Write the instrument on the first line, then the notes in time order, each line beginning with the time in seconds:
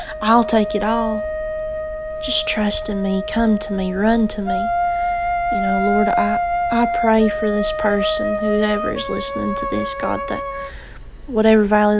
flute
0.00 D#5
4.45 F5
7.17 D#5
8.94 C#5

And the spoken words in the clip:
I'll take it all. Just trust in me. Come to me. Run to me. You know, Lord, I, I pray for this person, whoever is listening to this, God, that whatever valley